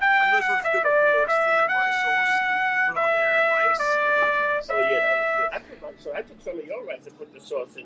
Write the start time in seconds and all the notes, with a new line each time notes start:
0.00 G5
0.40 F#5
0.63 E5
0.84 D5
1.27 E5
1.68 F#5
2.95 E5
3.78 D5
4.69 E5